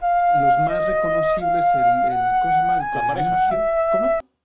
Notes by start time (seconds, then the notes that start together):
0.00 F5
0.68 D#5
1.39 F5
2.09 F#5
2.79 G#5
3.15 F#5
3.50 E5